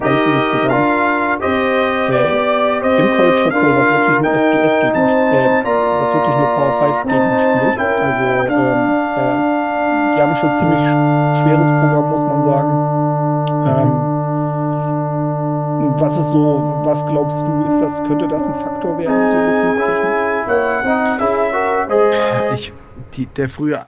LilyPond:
<<
  \new Staff \with { instrumentName = "trumpet" } { \time 4/4 \tempo 4 = 85 dis''4 f''4 dis''4 d''4 | dis''4 f''4 g''4 a''4 | ais''2 a''4 g''4 | f''1~ |
f''4 fis''2.~ | fis''1~ | fis''2. gis''4~ | gis''4 fis''4 e''4 dis''4 | }
  \new Staff \with { instrumentName = "horn" } { \time 4/4 ais'2 c''4 d''4 | c''4 ais'2 c''4 | d''2 c''4 ais'8 a'8~ | a'1~ |
a'1~ | a'1~ | a'2. gis'4~ | gis'4 cis''8 dis''8 gis'8 ais'8 c''4 | }
  \new Staff \with { instrumentName = "trombone" } { \time 4/4 g'4 f'4 g'2~ | g'4 f'4 dis'2 | f'2 dis'4 e'4 | d'1~ |
d'1~ | d'1~ | d'2. dis'4 | e'4. dis'8 e'8 fis'8 gis'4 | }
  \new Staff \with { instrumentName = "tuba" } { \time 4/4 dis'4 d'4 c'4 b4 | c'4 d'4 dis'4 c'4 | ais2 c'4 cis'4 | d'2. d4~ |
d1~ | d1~ | d4 d'4 cis'4 c'4 | cis'4 ais8 c'8 cis'4 gis4 | }
>>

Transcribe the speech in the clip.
einzige Programm äh, im College Football, was wirklich nur FBS-Gegner, äh, was wirklich nur Power 5 Gegner spielt. Also ähm, da die haben schon ziemlich schweres Programm, muss man sagen. Mhm. Ähm, was ist so, was glaubst du, ist das, könnte das ein Faktor werden, so gefühlstechnisch? Ich, die, der frühe,